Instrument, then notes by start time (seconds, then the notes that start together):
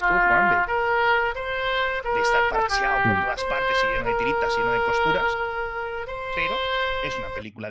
oboe
0.00 F4
0.67 A#4
1.35 C5
2.04 A#4
2.53 A4
2.68 G4
3.37 C5
4.04 A#4
6.06 C5